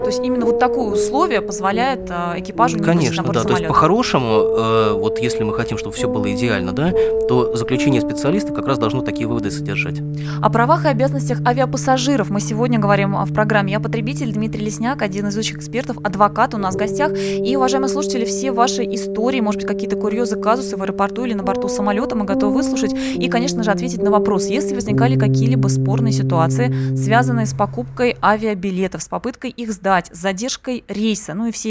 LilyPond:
\new Staff \with { instrumentName = "tuba" } { \time 4/4 \tempo 4 = 70 b8 ais8 gis4 fis4 e4 | gis4 a2 b4 | a4 d'2 d4~ | d1~ |
d2.~ d8 g8~ | g1~ | g4 b4 c'4 f4 | g4 c2. | }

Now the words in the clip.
То есть именно вот такое условие позволяет э, экипажу не Конечно, на да. То есть по-хорошему, э, вот если мы хотим, чтобы все было идеально, да, то заключение специалистов как раз должно такие выводы содержать. О правах и обязанностях авиапассажиров мы сегодня говорим в программе «Я потребитель». Дмитрий Лесняк, один из лучших экспертов, адвокат у нас в гостях. И, уважаемые слушатели, все ваши истории, может быть, какие-то курьезы, казусы в аэропорту или на борту самолета мы готовы выслушать и, конечно же, ответить на вопрос, если возникали какие-либо спорные ситуации, связанные с покупкой авиабилетов, с попыткой их сдать, с задержкой рейса, ну и все